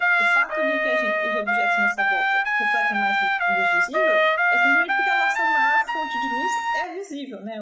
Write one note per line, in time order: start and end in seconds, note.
0.00 0.49 F5
0.49 1.45 D#5
1.45 1.94 F5
1.97 2.44 G5
2.44 2.93 G#5
2.93 3.39 G5
3.39 3.88 F5
3.93 4.37 D#5
4.37 4.85 F5
4.88 5.35 G5
5.35 5.84 A5
5.87 6.84 A#5